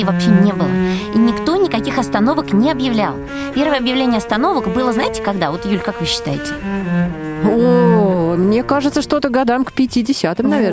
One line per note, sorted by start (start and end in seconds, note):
0.00 0.48 F3
0.48 0.98 F#3
0.98 1.49 G#3
1.52 3.28 C#3
3.28 3.53 C#4
3.55 3.79 C4
3.79 4.30 A#3
4.33 5.32 A3
5.32 6.34 A#3
6.35 6.60 D4
6.61 6.84 G3
6.84 7.09 F3
7.09 7.58 D#3
7.58 8.09 F3
8.14 9.16 A#2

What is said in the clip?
вообще не было. И никто никаких остановок не объявлял. Первое объявление остановок было, знаете, когда? Вот, Юль, как вы считаете? О, мне кажется, что-то годам к 50-м, наверное.